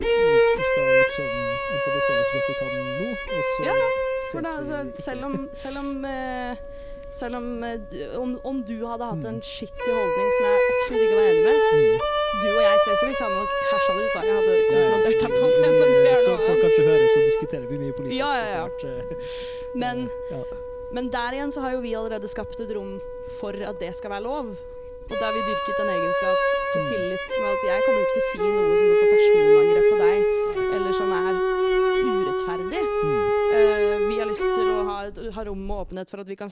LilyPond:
\new Staff \with { instrumentName = "violin" } { \time 4/4 \tempo 4 = 55 ais'8 c''8 cis''2 c''4 | cis''1~ | cis''4 b'4 a'4 d''4 | cis''4 a'4 b'4 a'4 |
b'1~ | b'2. cis''4~ | cis''4 c''4 gis'2 | fis'2 gis'4. fis'8 | }